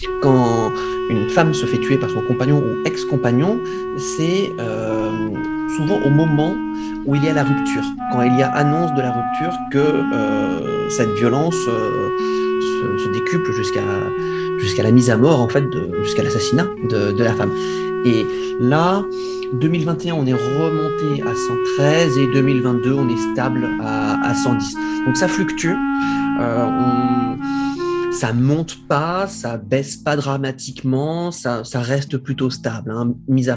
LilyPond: \new Staff \with { instrumentName = "clarinet" } { \time 4/4 \tempo 4 = 68 fis'1~ | fis'4. e'8 dis'2 | cis'4 b2 cis'4 | gis'4 fis'2.~ |
fis'2 gis'4 fis'4~ | fis'2. gis'4 | fis'2 e'8 dis'8 cis'4 | dis'4 cis'4 c'4 cis'8 f'8 | }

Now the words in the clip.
quand une femme se fait tuer par son compagnon ou ex-compagnon, c'est souvent au moment où il y a la rupture, quand il y a annonce de la rupture que cette violence se, décuple jusqu'à la mise à mort, en fait, jusqu'à l'assassinat de, la femme. Et là, 2021, on est remonté à 113 et 2022, on est stable à, à 110. Donc ça fluctue. Euh, on ça monte pas, ça baisse pas dramatiquement, ça, ça reste plutôt stable, hein, mis à